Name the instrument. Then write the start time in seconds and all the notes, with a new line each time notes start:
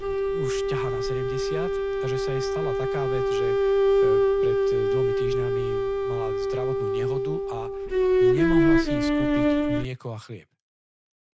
viola
0.00 G4
7.90 F#4
8.37 E4
8.86 D4